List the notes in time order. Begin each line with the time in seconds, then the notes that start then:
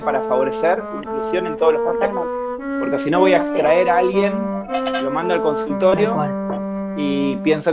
0.00 A3
0.77 G#3
1.05 A3
1.59 A#3
2.10 B3
2.58 C#4
3.10 D4
3.64 B3
4.12 G3
4.68 C4
5.20 A3
5.67 G3